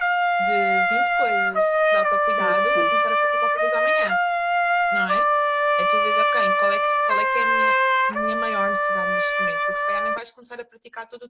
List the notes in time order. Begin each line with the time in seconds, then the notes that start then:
0.00 F5
1.54 D#5
2.04 D5
3.56 D#5
4.09 F5
5.08 D5
7.10 C5
8.14 D5